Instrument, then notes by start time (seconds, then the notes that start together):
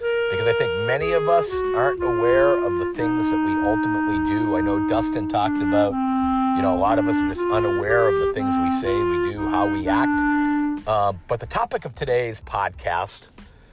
clarinet
0.00 A#4
0.98 G#4
1.47 F#4
1.97 F4
2.95 D#4
5.40 D4
5.87 C4
6.84 D4
7.34 F4
7.86 G4
8.34 C4
8.82 F4
9.34 D#4
9.82 D4